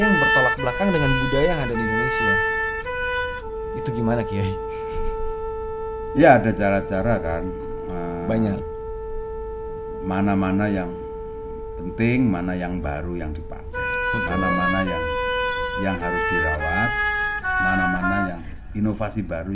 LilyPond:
\new Staff \with { instrumentName = "oboe" } { \time 4/4 \tempo 4 = 105 a'4 b'2 a'4~ | a'4 b'4 a'2~ | a'1~ | a'1~ |
a'1~ | a'1 | b'4 cis''4 b'2 | a'4 gis'4. fis'4 f'8 | }